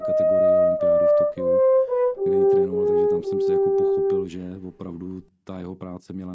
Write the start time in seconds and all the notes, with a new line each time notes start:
0.00 D#5
0.79 D5
1.36 C5
1.88 B4
2.16 G4
2.69 G#4
3.22 G4